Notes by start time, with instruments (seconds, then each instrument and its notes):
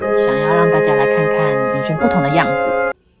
0.00 tuba G#3, trombone G#4, horn C5, trumpet D#5
1.95 tuba C#4, horn C#5, trumpet F5
2.44 horn C5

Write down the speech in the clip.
想要让大家来看看银轩不同的样子，